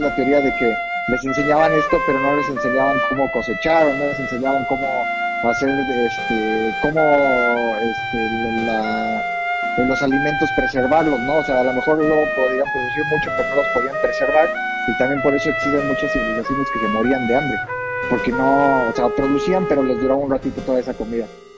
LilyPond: \new Staff \with { instrumentName = "trumpet" } { \time 4/4 \tempo 4 = 95 f''2 e''8 d''8 c''4 | d''4 e''2 f''4~ | f''4 g''2 f''4 | g''2 f''2 |
g''4 fis''2 dis''4 | gis''4 e''4 dis''4 fis''4 | e''4 dis''4 cis''4 fis''4 | b'4 ais'4 gis'2 | }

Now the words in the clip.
la teoría de que les enseñaban esto, pero no les enseñaban cómo cosechar, o no les enseñaban cómo hacer, este, cómo, este, la, los alimentos preservarlos, ¿no? O sea, a lo mejor luego podían producir mucho, pero no los podían preservar y también por eso existen muchas civilizaciones que se morían de hambre, porque no, o sea, producían, pero les duraba un ratito toda esa comida.